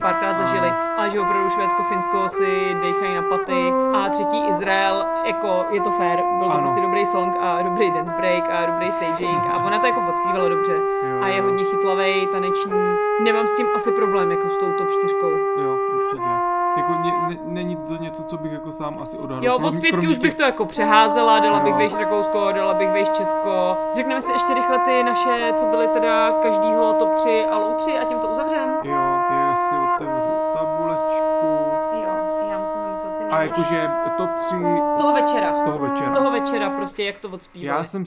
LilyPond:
\new Staff \with { instrumentName = "trombone" } { \time 4/4 \tempo 4 = 52 e'4 f'4 g'4 c'8 d'8 | e'4 f'2 e'4 | f'4 g'2 gis'4 | g'2 f'4 dis'4~ |
dis'2 d'4 dis'4~ | dis'4 f'4 dis'2~ | dis'4 f'4 dis'2~ | dis'4 e'4 d'4 cis'4 | }